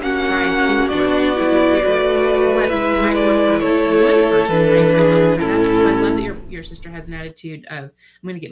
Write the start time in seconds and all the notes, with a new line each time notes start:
0.00 A#3 C#4 F#4 F#5
0.88 B3 D4 D5
1.35 E4
1.82 A3 F#4 B4
2.68 G#3 E4 E5
3.14 D5
3.59 A3 A4 C#5
4.48 E3 D4 B4
4.96 G#4
5.38 A2 C#4 E4 A4